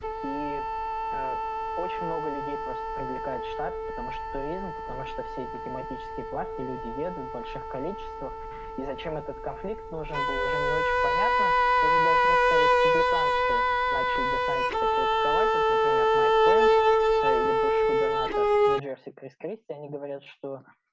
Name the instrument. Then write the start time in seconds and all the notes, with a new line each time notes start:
violin
0.02 A4
10.13 B4
14.72 A4
18.31 G#4